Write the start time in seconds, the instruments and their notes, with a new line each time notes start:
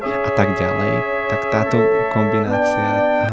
0.00 tuba C#4, trombone G#4, horn C#5, trumpet E5
1.65 tuba A3, trombone A4
2.45 tuba B3, trombone D4, horn D5
2.51 trumpet G5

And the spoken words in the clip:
a tak ďalej tak táto kombinácia a